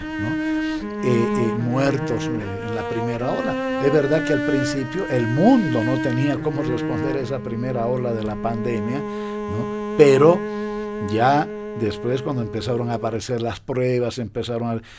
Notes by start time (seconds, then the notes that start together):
0.00 D#4
0.80 G#3
1.59 D#3
2.43 A#3
3.20 C4
3.99 D4
4.77 D#4
6.39 D#3
7.19 G#3